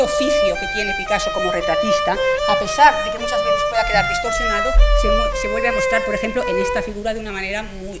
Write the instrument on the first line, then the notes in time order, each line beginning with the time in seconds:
violin
0.00 D5
0.54 G5
1.06 D#5
1.60 D5
2.15 C5
2.37 D5
2.64 D#5
3.20 D5
3.73 F5
4.24 E5
4.78 D5
5.31 C5
6.38 B4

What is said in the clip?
oficio que tiene Picasso como retratista, a pesar de que muchas veces pueda quedar distorsionado, se, se vuelve a mostrar, por ejemplo, en esta figura de una manera muy,